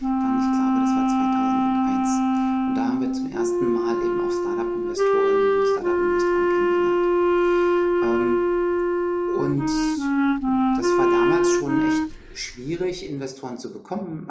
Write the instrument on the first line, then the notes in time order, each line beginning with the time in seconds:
clarinet
0.00 C4
3.30 F4
4.96 G4
5.81 F4
9.56 D#4
9.96 C#4
10.39 C4
10.80 F4
11.64 D#4